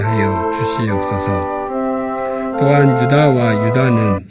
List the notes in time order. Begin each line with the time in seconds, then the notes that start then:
0.00 A3 E4 A4 C5
0.85 B3 D4 G4 D5
1.67 C4 E5
2.51 A3 A4 F5
3.33 G#3 B3 B4 E5
3.77 D5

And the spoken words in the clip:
하여 주시옵소서. 또한 유다와 유다는